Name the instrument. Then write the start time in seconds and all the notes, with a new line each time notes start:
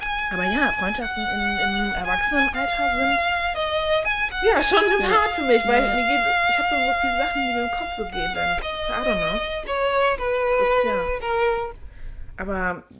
violin
0.00 G#5
1.01 F#5
2.04 G#5
2.54 F5
3.54 D#5
4.04 G#5
4.31 F#5
4.58 G#5
5.08 F5
8.12 F#5
8.35 F5
8.62 D#5
9.66 C#5
10.18 B4
11.20 A#4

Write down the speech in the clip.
Aber ja, Freundschaften in, im Erwachsenenalter sind ja schon hart für mich, weil Ja. mir geht, ich habe so, so viele Sachen, die mir im Kopf so gehen, denn I don't know. Das ist ja. Aber